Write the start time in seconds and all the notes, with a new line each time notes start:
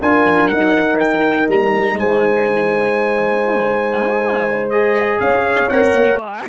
0.00 D4 F4 A#4 G#5
0.48 D#4 F#5
0.99 G5
1.48 G3 A#5
1.97 G#3 C5 G#5
4.69 G#4 D#5
5.19 C#4 C#5 F5
5.69 C4 A#4 F#5
5.95 A#3